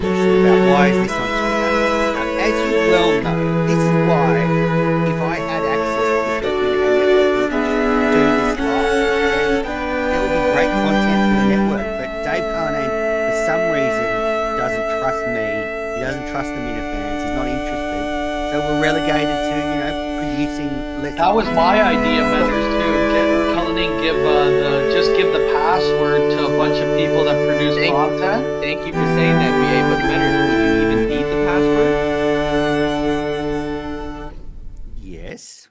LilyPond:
<<
  \new Staff \with { instrumentName = "violin" } { \time 4/4 \tempo 4 = 56 cis''4 e''4 cis''4 b'4~ | b'4 cis''4 d''4 e''4 | fis''4 g''2 e''4~ | e''2. fis''4~ |
fis''1 | e''4 d''4 cis''2 | d''2. g''4~ | g''4 fis''2. | }
  \new Staff \with { instrumentName = "violin" } { \time 4/4 a'4 b'4. a'8 gis'4~ | gis'4 a'2 gis'4 | a'4 b'2 a'4~ | a'1~ |
a'1 | b'2 a'2~ | a'2. g'4 | a'1 | }
  \new Staff \with { instrumentName = "viola" } { \time 4/4 fis'4 e'2.~ | e'2 fis'4 b4 | cis'4 d'2 cis'4~ | cis'2. d'4~ |
d'1 | b4 e'4. fis'8 g'4 | fis'2. b4 | e'4 d'2. | }
  \new Staff \with { instrumentName = "cello" } { \time 4/4 fis4 gis4 a4 e4~ | e4 a4 d'2 | cis'4 b4 g4 a4~ | a2. d'4~ |
d'1 | gis2 a2 | d2. e8 d8 | cis8 a,8 d2. | }
>>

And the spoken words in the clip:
question about why is this on Twitter? Um, as you well know, this is why. If I had access to the Kirk Minihane network and we could just do this live, then there would be great content for the network. But Dave Cullinane, for some reason, doesn't trust me. He doesn't trust the Mina fans. He's not interested. So we're relegated to, you know, producing less. That was content. my idea, Menners, too. Get Cullinane give uh, the just give the password to a bunch of people that produce Thank- content. Thank you for saying that, BA. But Menners, would you even need the password? Yes.